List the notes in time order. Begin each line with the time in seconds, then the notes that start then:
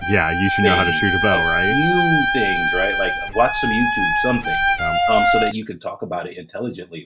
0.00 G5
3.33 G#5
4.43 G5
4.78 F5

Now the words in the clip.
yeah you should know how to shoot a bow a right Few things, right? Like watch some YouTube, something, um, so that you can talk about it intelligently.